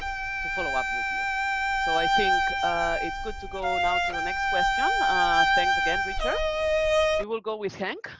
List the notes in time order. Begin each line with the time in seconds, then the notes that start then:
0.00 G5
3.62 F5
4.12 G5
6.19 D#5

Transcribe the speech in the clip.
to follow up with you. So I think uh, it's good to go now to the next question. Uh, thanks again, Richard. We will go with Hank.